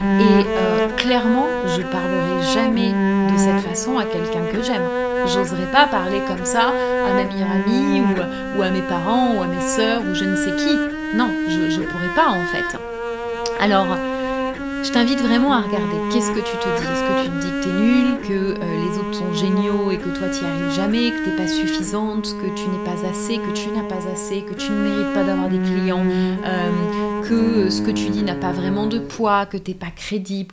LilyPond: \new Staff \with { instrumentName = "cello" } { \time 4/4 \tempo 4 = 66 g8 a8 b4 c'4 g4 | a4 b4 c'4 b4 | g4 c'2 d'4 | dis'4 f'4 ais4 c'4 |
cis'4 gis4 ais8 c'8 cis'4 | gis2 cis'4 dis'4 | gis2. cis'4 | fis4 gis4 gis,4 cis4 | }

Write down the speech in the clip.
et euh, clairement, je parlerai jamais de cette façon à quelqu'un que j'aime. J'oserais pas parler comme ça à ma meilleure amie ou, ou, à mes parents ou à mes sœurs ou je ne sais qui. Non, je ne pourrais pas en fait. Alors, je t'invite vraiment à regarder. Qu'est-ce que tu te dis? Est-ce que tu te dis que tu es nulle, que euh, les autres sont géniaux et que toi tu n'y arrives jamais, que tu n'es pas suffisante, que tu n'es pas assez, que tu n'as pas assez, que tu ne mérites pas d'avoir des clients, euh, que ce que tu dis n'a pas vraiment de poids, que tu n'es pas crédible,